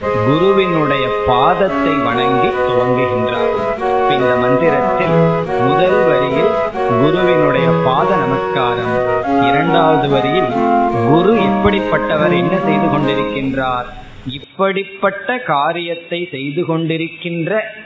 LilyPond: <<
  \new Staff \with { instrumentName = "flute" } { \time 4/4 \tempo 4 = 143 dis''1 | e''4 fis''4 dis''2~ | dis''8 e''8 fis''4 dis''4 e''4~ | e''4 fis''4 dis''4 e''4 |
fis''8 e''8 dis''4 cis''2~ | cis''4 dis''4 f''4 fis''4 | dis''4 f''4 cis''2 | c''4 cis''2 c''4 | }
  \new Staff \with { instrumentName = "saxophone" } { \time 4/4 c''1 | cis''2 b'2~ | b'4 cis''4 b'2~ | b'4 cis''4 b'2 |
cis''4 b'2 ais'4~ | ais'4 b'8 ais'8 gis'4 ais'4 | gis'8 fis'8 f'2 dis'4~ | dis'4 f'4 dis'2 | }
  \new Staff \with { instrumentName = "clarinet" } { \time 4/4 gis'1~ | gis'4 fis'2. | gis'4 fis'2 b4 | gis'4 fis'2 gis'4 |
fis'2 gis'4 fis'4~ | fis'2 cis'2 | b4 c'4 ais2 | gis2 ais4 gis4 | }
  \new Staff \with { instrumentName = "double bass" } { \time 4/4 gis1 | cis'4 ais4 b2 | ais8 gis8 ais4 b4 gis8 fis8 | e4 ais4 b4 ais8 gis8 |
ais4 b4 e4 fis4~ | fis4 b4 cis'4 fis4 | gis4 a4 ais4 g4 | gis4 f4 g4 gis4 | }
>>